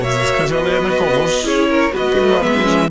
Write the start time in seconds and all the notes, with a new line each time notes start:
0.00 A#3 F#4 C#5 E5
0.49 B3 B4 D#5
1.43 C#4 E4 G#4 C#5
1.69 A#4
1.92 B3 F#4 B4 D#5
2.19 A3
2.39 G#3 B3 E5
2.62 C#4